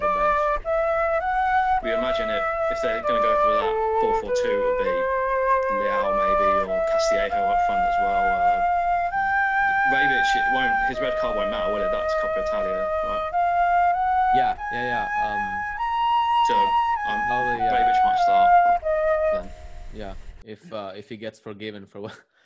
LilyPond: \new Staff \with { instrumentName = "flute" } { \time 4/4 \tempo 4 = 99 d''4 e''4 fis''4 e''4~ | e''4 d''4 a'4 b'4 | c''2 d''4 e''4 | f''2. g''4~ |
g''2 dis''2~ | dis''2 f''4 fis''4 | gis''2 ais''2 | gis''4 fis''4 f''4 dis''4 | }